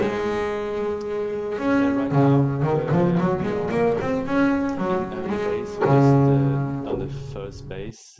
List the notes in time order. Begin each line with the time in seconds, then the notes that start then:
0.00 G#3
1.58 C#4
2.11 C#3
2.62 D#3
2.92 F3
3.19 F#3
3.43 G#3
3.70 A#3
4.00 C4
4.26 C#4
4.77 F#3
5.29 G#3
5.85 C#3